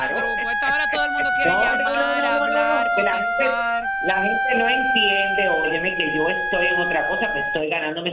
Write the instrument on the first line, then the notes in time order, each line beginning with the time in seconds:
clarinet
0.00 G#5
0.95 F#5
1.93 F5
3.81 G5
5.68 G#5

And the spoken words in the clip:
al grupo. A esta hora todo el mundo quiere No, llamar, no, no, no, hablar, la contestar. gente- La gente, no entiende, óyeme, que yo estoy en otra cosa, que estoy ganándome